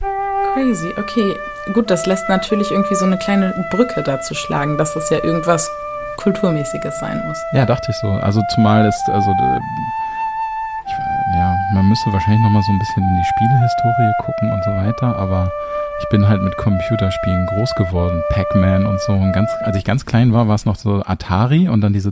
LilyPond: \new Staff \with { instrumentName = "flute" } { \time 4/4 \tempo 4 = 97 g'4 d''2 e''4 | d''4 e''2 d''4~ | d''2 e''2~ | e''4. f''4 g''4 a''8~ |
a''4. g''4. a''4~ | a''4 g''4 f''4 e''4 | d''2. e''4~ | e''4 d''2 e''4 | }